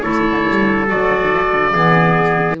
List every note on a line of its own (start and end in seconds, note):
0.00 0.45 A3
0.00 0.86 E4
0.00 1.72 A4
0.00 0.85 C#5
0.49 0.89 G3
0.87 1.74 F#3
0.87 1.71 F#4
0.87 2.54 D5
1.73 2.54 E3
1.73 2.54 B3
1.73 2.54 G#4